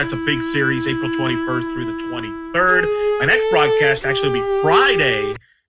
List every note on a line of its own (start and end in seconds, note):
0.01 2.67 E4
2.67 3.30 G#4
3.30 3.97 A4
4.02 5.35 G4